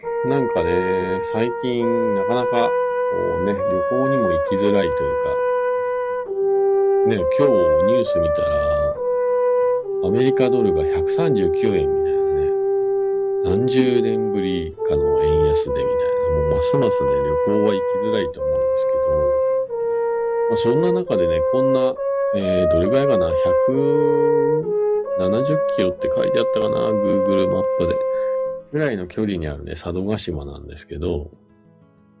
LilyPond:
\new Staff \with { instrumentName = "horn" } { \time 4/4 \tempo 4 = 67 ais'2 b'2 | cis''4 b'2 g'4 | c''4 d''4 b'4 g'4~ | g'1~ |
g'8 a'4 b'2~ b'8~ | b'8 c''4. ais'4. c''8~ | c''8 cis''8 dis''8 cis''8 c''8 ais'4 gis'8 | cis''4 c''2. | }